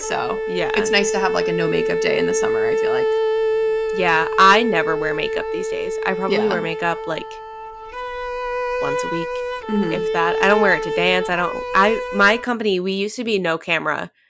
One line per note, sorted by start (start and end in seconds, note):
0.00 7.91 A4
7.91 9.61 B4
9.61 11.31 A4
11.32 12.44 B4